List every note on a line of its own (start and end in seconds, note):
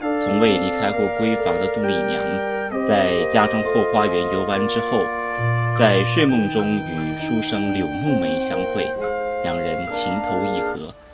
0.00 0.45 D4
0.00 0.91 A4
0.00 2.71 D5
0.00 1.80 F5
0.47 0.91 C4
0.91 1.36 A#3
0.91 2.71 A#4
1.36 1.81 A3
1.81 2.71 G3
1.81 2.71 G5
2.71 3.15 C4
2.71 3.60 G4
2.71 4.49 C5
2.71 4.50 D#5
3.16 3.61 A#3
3.61 4.51 A3
3.61 6.29 F4
4.49 5.37 A#3
4.49 8.07 A#4
4.49 6.28 D5
5.37 6.27 A#2
6.28 7.18 D#3
6.28 9.88 D#4
6.28 8.97 G5
7.18 7.62 D#4
7.62 8.06 D4
8.06 8.51 C4
8.06 9.86 C5
8.51 8.95 A#3
8.96 9.86 G#3
8.96 10.76 F5
9.87 10.76 A#3
9.87 10.76 D4
9.87 10.31 A#4
10.33 10.76 G#4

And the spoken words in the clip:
从未离开过闺房的杜丽娘，在家中后花园游玩之后，在睡梦中与书生柳梦梅相会，两人情投意合，